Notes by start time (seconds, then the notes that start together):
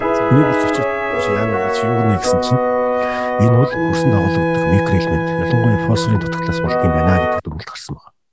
0.00 E4 G#4 B4 E5
0.41 D#4
0.74 C#4 C#5
1.12 B3
1.47 A#3 F#4
2.23 B3 B4 D#5
3.70 E3 E4 G#5
5.94 B4
6.64 B3 F#4 D#5
7.04 A4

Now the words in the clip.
Өвөө бүс очиод хүч яана наач юу гэнэ гэсэн чинь энэ бол хөрсөн дагуулгаддаг микроэлемент. Ялангуяа фосфорын дутагдлаас болдго юм байна гэдэг дүгнэлт гарсан байна.